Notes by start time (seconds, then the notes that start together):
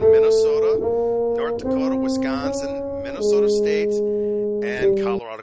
0.00 A3
0.80 A#3
1.64 C4
2.41 C#4
3.17 G#3
4.80 G3